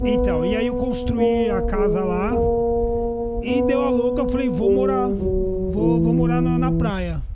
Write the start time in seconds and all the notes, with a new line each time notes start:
0.00 B3
1.16 A#3
1.71 G#3
2.30 A#3
3.47 B3
4.60 G3
5.19 F#3
5.77 E3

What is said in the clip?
Então, e aí eu construí a casa lá e deu a louca. Eu falei, vou morar. Vou, vou morar na, na praia.